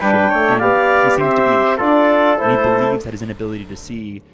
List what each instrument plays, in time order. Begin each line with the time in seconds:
0.00 bassoon G3, trombone D4, trumpet B4, clarinet G5
0.29 bassoon A3, trumpet C#5
0.58 bassoon B3, trombone G4, trumpet D5, clarinet F5
1.19 bassoon C4, trumpet C5, clarinet E5
1.77 bassoon D4, trombone F4, trumpet A4, clarinet D5
2.37 bassoon A3, trombone E4, clarinet C5